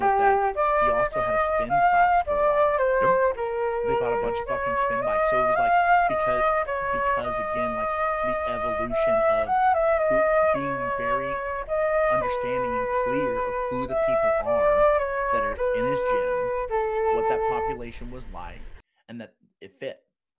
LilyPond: \new Staff \with { instrumentName = "flute" } { \time 4/4 \tempo 4 = 108 g'4 d''4 dis''4 f''4 | d''4 c''4 ais'2 | cis''4 dis''4 f''4 dis''4 | cis''4 dis''2. |
e''4 fis''8 e''8 dis''4 cis''4~ | cis''4 dis''4 b'2~ | b'4 e''4 d''4 cis''4 | b'2 a'2 | }